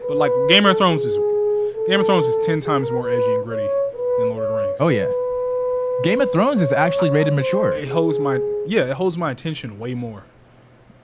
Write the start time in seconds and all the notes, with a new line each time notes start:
0.00 B4
0.62 A4
0.86 G#4
1.73 A4
2.62 G#4
2.81 A#4
3.01 B4
3.48 C#5
3.93 B4
4.34 C#5
4.80 B4
6.53 C#5
7.38 C5
7.84 G#4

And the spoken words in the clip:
but like Game of Thrones is, Game of Thrones is ten times more edgy and gritty than Lord of the Rings. Oh yeah. Game of Thrones is actually rated mature. It holds my yeah, it holds my attention way more.